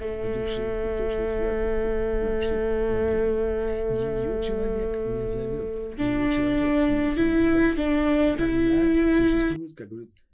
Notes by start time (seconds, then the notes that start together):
0.00 A3
5.98 D4
7.17 E4
7.76 D4
8.38 E4